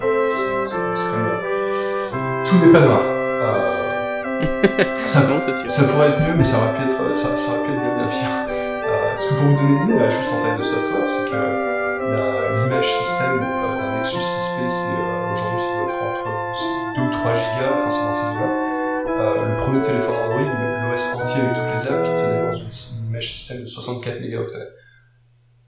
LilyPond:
<<
  \new Staff \with { instrumentName = "trumpet" } { \time 4/4 \tempo 4 = 85 e''4 d''2 c''4 | e''4 g''4 e''4. f''8 | g''4 a''2. | g''8 a''8 ais''4 a''4 g''4 |
f''4 e''4 f''4 g''4 | a''2~ a''8 g''8 a''4~ | a''2. gis''4 | fis''8 gis''16 a''16 gis''4 fis''4 e''4 | }
  \new Staff \with { instrumentName = "horn" } { \time 4/4 c''2 b'4 g'4 | c''4 d''4 c''2 | d''4 e''4 d''2~ | d''2 c''4 ais'8 c''8 |
d''4 c''2.~ | c''1 | e''4 d''4 c''8 b'4. | cis''4 b'4. a'8 gis'4 | }
  \new Staff \with { instrumentName = "trombone" } { \time 4/4 c'4 a'4 g'4 e'4 | g'1~ | g'2. fis'4 | g'4. f'8 dis'8 f'8 g'4~ |
g'2 f'4. e'8 | f'1 | e'4 f'4 fis'4 e'4~ | e'2 dis'4 b4 | }
  \new Staff \with { instrumentName = "tuba" } { \time 4/4 a8 g8 f4 g4 c4 | c'4 b4 c'2 | b4 c'4 d'4. c'8 | b8 a8 g4 c'8 d'8 dis'8 d'8 |
c'8 b8 c'8 ais8 a8 f8 c'4 | f2 f'4. e'8 | d'8 cis'8 d'4 dis'4 e'4 | a4 b4 b,4 e4 | }
>>